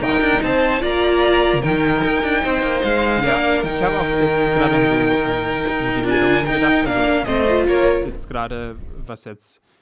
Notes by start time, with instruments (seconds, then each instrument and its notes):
0.00 viola D#4, cello D#4, violin A#4 G5
0.21 cello D4
0.42 cello C4, violin C5 A5
0.80 cello A#3, viola F4, violin D5 A#5
1.61 cello D#3, viola D#4, violin A#4 G5
2.04 cello D#4
2.22 cello D4
2.42 cello C4, violin C5
2.62 cello A#3
2.82 cello G#3, violin F5
3.22 cello A#3, viola D4, violin A#4
3.63 cello D#3, viola D#4, violin G5
5.67 cello D#4
6.03 cello D4, viola F4
6.09 violin G#5
6.45 cello D#4, viola D#4, violin G5
6.85 cello A#3, viola D4, violin F5
7.24 cello A3, viola C4, violin C5 D#5
7.48 viola F4
7.67 cello A#3, violin A#4 C#5